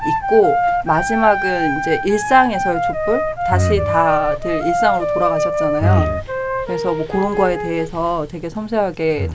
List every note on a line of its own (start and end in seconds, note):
0.00 0.21 A5
0.21 0.42 G5
0.42 0.83 F5
0.85 2.08 G5
2.08 2.49 G#5
2.52 2.73 G5
2.73 2.92 F5
2.92 3.34 D#5
3.36 3.54 F5
3.54 3.75 D#5
3.75 4.38 D5
4.40 4.60 D#5
4.60 4.99 F5
4.99 5.81 D5
5.81 6.22 D#5
6.27 6.66 C5
6.66 7.07 A#4
7.08 7.91 G#4